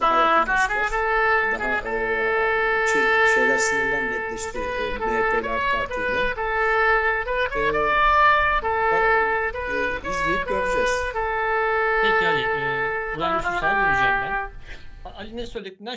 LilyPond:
\new Staff \with { instrumentName = "oboe" } { \time 4/4 \tempo 4 = 132 e'4 fis'8 gis'8 a'4. gis'8 | a'1~ | a'2 b'4 a'4 | cis''4 b'4 a'2 |
b'8 cis''8 d''2 a'4~ | a'4 b'4 cis''4 b'4~ | b'8 a'2.~ a'8~ | a'4 e'8 f'8 g'2 | }